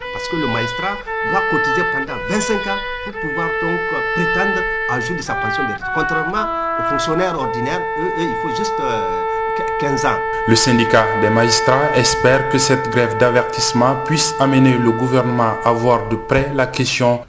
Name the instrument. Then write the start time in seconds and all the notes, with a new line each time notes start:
oboe
0.00 B4
1.05 A4
2.07 B4
3.13 A4
5.26 G4
5.80 F#4
6.33 E4
7.39 A4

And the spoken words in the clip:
Parce que le magistrat doit cotiser pendant 25 ans pour pouvoir donc prétendre à jour de sa pension de retraite. Contrairement aux fonctionnaires ordinaires, eux, il faut juste 15 euh, ans. Le syndicat des magistrats espère que cette grève d'avertissement puisse amener le gouvernement à voir de près la question.